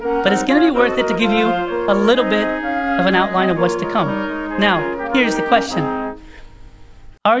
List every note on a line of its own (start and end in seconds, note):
0.00 0.24 A#3
0.00 0.25 C#4
0.00 0.47 A#4
0.00 0.47 F#5
0.24 0.47 C4
0.24 0.48 D#4
0.47 0.71 C#4
0.47 0.72 F4
0.47 0.71 G#4
0.47 0.71 F5
0.72 0.97 C4
0.72 1.18 F#4
0.72 0.85 A#4
0.72 1.21 D#5
0.85 0.97 A4
0.97 1.21 A#3
0.97 1.18 A#4
1.18 1.43 A3
1.18 2.13 F4
1.18 1.88 C5
1.18 1.66 F5
1.43 1.66 F3
1.66 2.15 A#3
1.66 2.13 C#5
1.93 2.12 A#4
2.12 2.61 C4
2.12 2.81 D#4
2.12 3.77 G#4
2.12 2.61 D#5
2.61 3.08 C#4
2.61 3.09 F5
2.81 3.29 C#4
3.10 3.55 G#3
3.10 3.55 D#5
3.33 3.53 C4
3.53 3.79 A#3
3.53 4.01 F4
3.53 4.50 C#5
3.81 4.03 G#3
3.81 4.49 A#4
4.03 4.27 G3
4.03 4.74 D#4
4.27 4.74 G#3
4.49 4.96 G#4
4.49 4.74 C5
4.74 5.18 C#3
4.74 4.97 F4
4.74 5.69 A#4
4.97 5.20 A#3
4.97 5.09 G4
5.09 5.21 F4
5.18 5.66 D#3
5.18 5.44 D#4
5.18 5.69 G4
5.44 5.67 C#4
5.67 6.15 G#2
5.67 6.14 C4
5.67 6.16 D#4
5.67 6.17 G#4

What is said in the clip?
But it's going to be worth it to give you a little bit of an outline of what's to come. Now, here's the question Are